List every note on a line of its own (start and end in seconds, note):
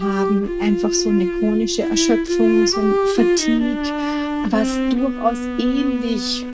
0.00 0.44 G4
0.46 1.81 F4
1.81 2.26 E4
2.27 2.72 F4
2.72 3.16 G4
3.16 3.38 F4
3.38 3.59 D#4
3.59 4.49 D4
4.51 4.96 C4
4.97 6.53 B3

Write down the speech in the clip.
haben, einfach so eine chronische Erschöpfung, so ein Fatigue, was durchaus ähnlich